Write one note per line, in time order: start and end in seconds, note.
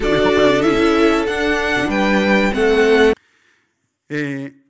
0.00 0.64 D4
0.00 0.61 F#4
0.00 1.88 A4
0.00 0.61 D5
0.61 1.27 C#4
0.61 1.26 E4
0.61 1.24 E5
1.26 2.52 D4
1.26 1.87 D4
1.26 1.89 F#5
1.87 2.50 G3
1.87 2.52 B4
1.87 2.53 G5
2.52 3.13 A3
2.52 3.13 C4
2.52 3.13 A4
2.52 3.13 F#5